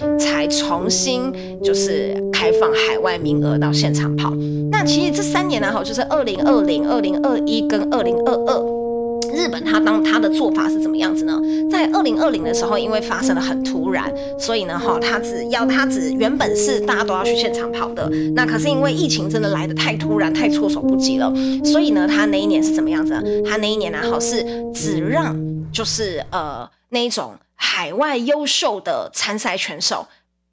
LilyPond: \new Staff \with { instrumentName = "tuba" } { \time 4/4 \tempo 4 = 75 d'4 fis4 g4 a4 | d2 d'4 cis'4 | d'2 ais2 | dis'2.~ dis'8 ais8~ |
ais8 c'4 cis'4 ais4 c'8~ | c'8 gis4 ais4 dis4.~ | dis4 dis'8 d'8 c'4 d'4 | dis'4 gis4 ais4 dis4 | }